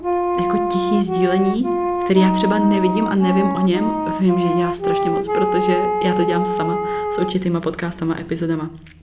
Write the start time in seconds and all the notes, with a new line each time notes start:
0.00 F4
1.03 F#4
1.59 F4
2.11 D#4
3.16 C#4
3.69 D#4
4.23 F4
4.78 G4
5.24 G#4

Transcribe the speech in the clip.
jako tichý sdílení který já třeba nevidím a nevím o něm, vím, že dělá strašně moc, protože já to dělám sama s určitýma podcastama, epizodama.